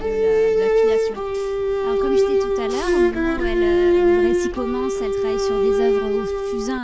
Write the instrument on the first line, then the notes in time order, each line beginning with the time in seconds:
viola
0.00 A4
1.15 G4
2.84 F4
3.13 E4
3.39 F4
4.54 G4